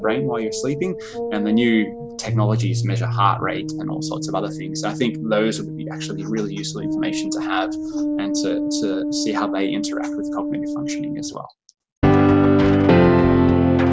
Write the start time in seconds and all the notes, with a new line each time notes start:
0.00 A3
1.13 A#3
2.26 A#2
3.38 D#3
6.80 D#4
7.90 D4